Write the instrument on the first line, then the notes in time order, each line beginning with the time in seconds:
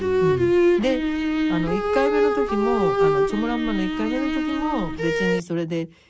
viola
0.00 F#4
0.38 F4
0.83 D#4
1.66 G#4
2.48 G4
3.29 D#4
4.98 A#4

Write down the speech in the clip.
んで あの1回目の時もあのチョモランマの1回目の時も別にそれで